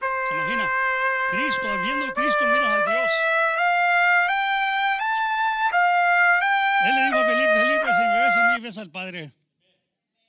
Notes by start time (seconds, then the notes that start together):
0.01 C5
2.15 D5
2.86 E5
3.56 F5
4.28 G5
4.99 A5
5.72 F5
6.41 G5
7.12 D#5
7.86 F5